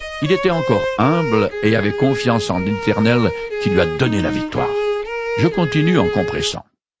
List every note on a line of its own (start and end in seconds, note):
0.00 0.24 D#5
0.24 0.50 C#5
0.50 0.98 C5
0.98 1.49 A#4
1.50 2.51 G#4
2.52 3.50 A#4
3.50 4.00 G#4
4.02 4.52 D#4
4.56 5.05 G#4
5.05 5.51 A#4
5.51 6.52 G#4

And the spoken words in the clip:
il était encore humble et avait confiance en l'Éternel qui lui a donné la victoire. Je continue en compressant.